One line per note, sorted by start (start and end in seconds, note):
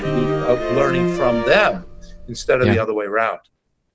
0.00 0.28 C4
0.00 0.59 D#4
0.00 0.57 G4
0.00 1.16 D#5
0.28 0.57 A#3
0.59 0.87 A3
0.59 1.73 F4
0.59 1.18 C5
0.87 1.16 F3
1.16 1.74 A#3
1.16 1.76 A#4
1.16 1.73 D5